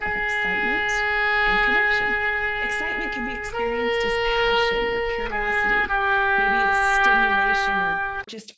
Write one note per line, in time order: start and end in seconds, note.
0.00 3.52 G#4
3.52 5.29 A#4
5.30 5.88 G#4
5.88 8.24 G4